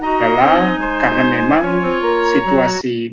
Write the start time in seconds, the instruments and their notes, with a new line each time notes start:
0.00 bassoon D#4, clarinet F#4, oboe D#5, flute A#5
0.40 bassoon C4, clarinet D#4, flute G#5
0.78 bassoon G#3, oboe C5
1.60 bassoon C#4, clarinet F4, oboe C#5
1.82 bassoon C4
2.01 bassoon A#3, flute A#5
2.43 bassoon F#3, clarinet F#4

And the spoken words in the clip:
adalah karena memang situasi